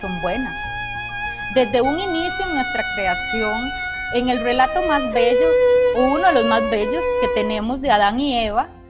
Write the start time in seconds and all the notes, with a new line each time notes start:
0.00 G#5
1.83 F#5
4.33 D#5
5.13 B4
5.95 C#5
6.80 B4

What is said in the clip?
son buenas. Desde un inicio en nuestra creación, en el relato más bello, o uno de los más bellos que tenemos de Adán y Eva,